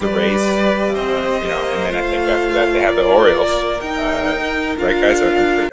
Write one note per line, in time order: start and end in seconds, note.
0.00 0.94 G3
0.00 1.88 G4
0.00 0.93 B4
0.00 0.95 D5
0.93 1.42 C4
0.93 2.84 C5
0.93 1.90 D#5
1.44 1.90 A#3
1.88 2.85 A3
1.88 3.79 F4
1.88 2.86 F5
2.85 3.80 A#3
2.85 5.69 A#4
2.85 3.80 D5
3.80 4.76 D#4
3.80 4.77 D#4
3.80 4.76 G5
4.77 5.69 D4
4.77 5.69 F4
4.77 5.69 F5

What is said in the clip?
the Rays. Uh, you know, and then I think after that they have the Orioles. Uh, right, guys? I'm pretty